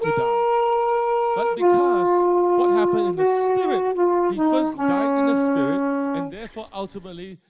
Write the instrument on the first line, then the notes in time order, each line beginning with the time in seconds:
saxophone
0.00 A#4
1.56 F4
3.15 F#4
3.94 F4
4.34 D#4
4.74 C#4